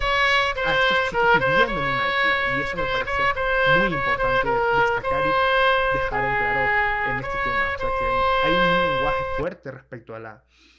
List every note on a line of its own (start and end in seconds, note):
0.00 0.55 C#5
0.55 1.11 C5
1.13 1.40 A#4
1.40 1.67 C5
1.67 2.76 C#5
2.76 3.04 C5
3.06 3.33 C#5
3.35 3.90 C5
3.90 4.17 C#5
4.17 4.44 C5
4.44 5.00 A#4
5.03 6.11 C5
6.11 7.22 G#4
7.22 7.78 C#5
7.79 9.43 C5